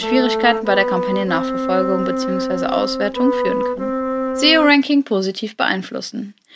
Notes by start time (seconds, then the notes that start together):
0.00 A3
0.63 B3
1.26 C4
3.13 B3
3.77 C4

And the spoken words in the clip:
Schwierigkeiten bei der Kampagnennachverfolgung bzw. Auswertung führen kann. SEO-Ranking positiv beeinflussen.